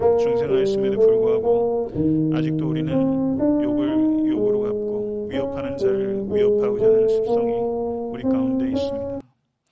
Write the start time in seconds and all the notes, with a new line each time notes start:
0.00 A#3
0.48 G3
0.96 A3
1.43 A#3
1.94 D#3
2.89 C4
3.39 D4
3.87 D#4
4.35 G#3
5.32 C#4
5.79 G3
6.29 G#3
6.79 A3
7.26 A#3
8.23 C4
8.72 C#4